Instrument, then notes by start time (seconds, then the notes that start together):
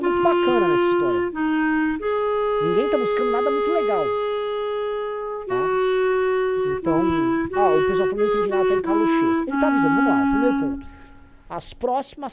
clarinet
0.00 F4
1.31 D#4
1.98 G#4
5.46 F#4
6.82 E4
7.49 F#4
8.14 G#4
8.48 F#4
8.82 E4
9.46 C#4